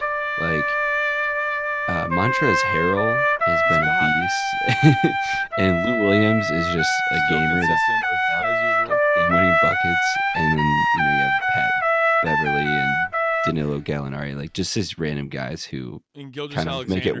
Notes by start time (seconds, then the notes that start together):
0.00 D5
2.10 C5
2.96 D5
3.40 E5
3.82 F#5
4.21 G5
5.51 E5
6.77 F#5
7.61 A5
8.02 F#5
8.43 E5
8.89 D5
9.30 E5
9.72 F#5
10.14 G5
10.34 A5
10.57 A#5
10.98 G5
11.40 F#5
11.81 E5
12.25 A5
12.45 G5
12.65 F#5
13.12 E5